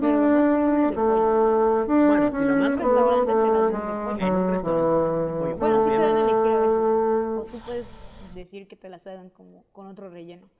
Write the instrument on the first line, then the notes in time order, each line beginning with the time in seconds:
bassoon
0.00 D4
0.95 A3
1.86 D4
2.31 C#4
2.81 B3
3.25 A3
3.71 G#3
4.20 F#3
4.62 E3
5.58 A3